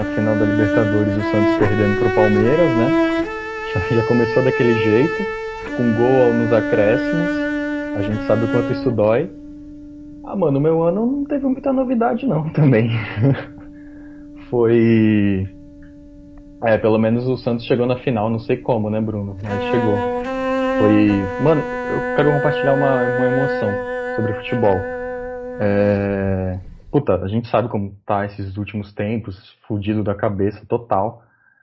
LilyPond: \new Staff \with { instrumentName = "cello" } { \time 4/4 \tempo 4 = 74 d'4. e'8 fis'4 e'4 | a'2. d'4~ | d'2 cis'4 d'4~ | d'1~ |
d'1~ | d'1 | b4 c'4 b2~ | b1 | }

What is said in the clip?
A final da Libertadores, o Santos perdendo pro Palmeiras, né? Já, começou daquele jeito, com gol nos acréscimos. A gente sabe o quanto isso dói. Ah, mano, o meu ano não teve muita novidade não, também. Foi... É, pelo menos o Santos chegou na final, não sei como, né, Bruno? Mas chegou. Foi. Mano, eu quero compartilhar uma, uma emoção sobre futebol. É... Puta, a gente sabe como tá esses últimos tempos, fudido da cabeça total.